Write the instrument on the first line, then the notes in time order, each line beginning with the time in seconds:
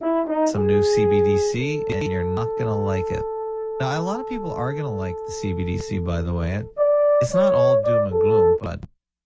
horn
0.01 E4
0.27 D#4
0.54 G#4
1.57 A4
6.76 D5
7.30 C#5
7.83 D5
8.11 A4